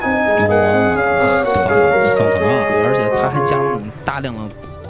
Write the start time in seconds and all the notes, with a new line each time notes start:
0.00 C4 D#4 D#5 G#5
0.26 G#3
0.48 A#3 G#4 F#5
0.72 C4
0.95 C#4 C#5 F5
1.20 C4
1.44 A#3 F#4 F#5
1.68 G#3 G#4 F5
1.91 F#3 A#4
2.15 D#5
2.38 G#3 G#4
2.84 C5
3.10 F#4
3.31 C#3 F4 G#4 C#5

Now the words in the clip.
猫王啊对桑塔对对桑塔纳，对，而且他还加入那种大量的